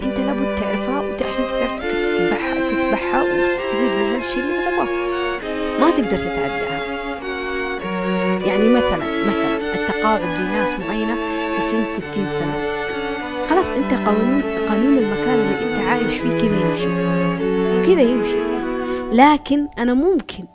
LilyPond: <<
  \new Staff \with { instrumentName = "violin" } { \time 4/4 \tempo 4 = 100 d''2 dis''4 f''4 | g''4 a''4 ais''4 gis''4~ | gis''8 fis''8 dis''4 f''2 | fis''4 cis''4 d''4 e''4 |
fis''4 gis''4 a''2 | fis''2. e''4~ | e''4 fis''2 b'4 | cis''4 a'4 gis'4 fis'4 | }
  \new Staff \with { instrumentName = "violin" } { \time 4/4 b'2 c''4 a'4 | c''1 | cis''4 gis'2. | fis'4 ais'4 b'4 a'4~ |
a'4 b'4 cis''2 | a'2 b'2 | a'2. gis'4~ | gis'4 fis'4 e'2 | }
  \new Staff \with { instrumentName = "viola" } { \time 4/4 g'2. f'4 | e'4 f'4 g'4 f'4~ | f'4 dis'4 cis'2~ | cis'4 fis'2 e'4 |
d'2 e'2 | d'1 | cis'4 d'8 cis'8 b4 e'8 d'8 | cis'4. b16 a16 b2 | }
  \new Staff \with { instrumentName = "cello" } { \time 4/4 g2 c'4 d'4 | c'4 f'4 e'4 f'4 | ais4 c'4 cis'2 | ais4 fis4 b4 cis'4 |
d'4 b4 a2 | d4 d'8 cis'8 b8 a8 g4 | a4 d4 dis4 e4 | f4 fis4 gis8 a8 b4 | }
>>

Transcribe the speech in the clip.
أنت لابد تعرفها عشان تعرف كيف تتبعها تتبعها وتستفيد من هالشيء اللي تبغاه. ما تقدر تتعداها. يعني مثلا مثلا التقاعد لناس معينة في سن ستين سنة. خلاص أنت قانون قانون المكان اللي أنت عايش فيه كذا يمشي. كذا يمشي. لكن أنا ممكن